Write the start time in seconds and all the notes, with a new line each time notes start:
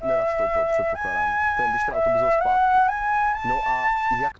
0.00 E5
0.94 G#5
1.92 E5
2.40 F#5
2.88 G#5
3.33 A5